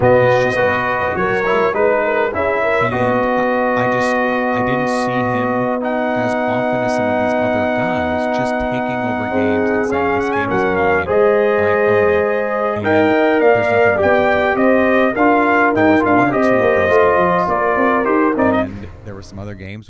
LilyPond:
<<
  \new Staff \with { instrumentName = "trumpet" } { \time 4/4 \tempo 4 = 103 dis''2 cis''4 b'4 | e''4 dis''2.~ | dis''2 fis''2~ | fis''1~ |
fis''4 f''8 fis''16 gis''16 fis''8 f''8 dis''4~ | dis''2 g''4 f''4 | g''4 dis''4 f''4 g''8 f''8 | dis''2 d''4 c''8 d''16 dis''16 | }
  \new Staff \with { instrumentName = "horn" } { \time 4/4 fis'4 b'4 ais'4 b'8 ais'8 | gis'8 ais'8 b'2.~ | b'1~ | b'1 |
gis'2 ais'4 c''4~ | c''2 dis''4 d''4~ | d''4 c''4 ais'2 | c''2 ais'2 | }
  \new Staff \with { instrumentName = "trombone" } { \time 4/4 b4 fis'4. e'8 dis'4 | e'4 fis'2.~ | fis'2 dis'2~ | dis'1~ |
dis'4 cis'2 gis'4~ | gis'2 ais'2 | g'2 f'4 dis'8 f'8 | g'4 f'2 g'8 dis'8 | }
  \new Staff \with { instrumentName = "tuba" } { \time 4/4 b,4 b4 fis4 gis4 | cis'4 b2.~ | b1~ | b1 |
c'4 cis'4 fis4 gis4~ | gis2 dis'4 ais4 | b4 c'4 d'4 dis'8 d'8 | c'8 ais8 a8 f8 ais8 c'8 dis'8 c'8 | }
>>